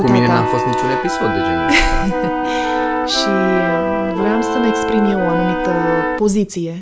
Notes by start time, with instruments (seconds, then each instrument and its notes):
0.00 bassoon D#4, clarinet F#4, oboe B4, flute A5
1.03 bassoon E4, clarinet E4, flute G5
2.08 bassoon B3, clarinet D#4, flute F#5
2.62 oboe A4
3.08 bassoon C4, clarinet E4, oboe G4, flute E5
3.64 bassoon B3
4.13 bassoon A3, oboe C5, flute F#5
5.15 bassoon B3, clarinet D#4, oboe B4
5.69 oboe A4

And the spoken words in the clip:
Cu mine tata. n-a fost niciun episod de genul ăsta. Și um, vreau să-mi exprim eu o anumită poziție,